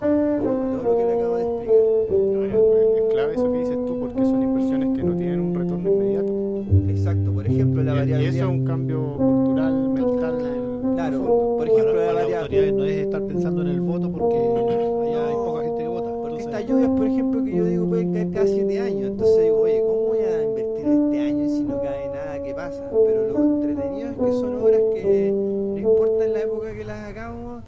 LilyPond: \new Staff \with { instrumentName = "tuba" } { \time 4/4 \tempo 4 = 72 d'8 c'8 ais4 a8 g8 a4 | b4 c'4 f4 g4 | g,4 c2 c'4 | b4 c'8 ais8 a4 g4 |
f4 ais2. | c'4 f4 g4 a4~ | a4 d'4 cis'4. a8 | d'8 cis'8 b8 a8 g4 a4 | }